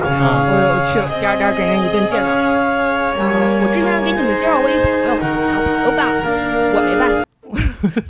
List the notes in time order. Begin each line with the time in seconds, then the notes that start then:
0.00 C#3 G#4 C#5 F5
1.08 C4 D#5
2.10 C#4 C#5 F5
3.12 G3 A#3 G#5
4.13 G#3 D#4 C5
5.20 D#3 A#4 F#5
6.23 A#3 D4 F5
6.74 G#4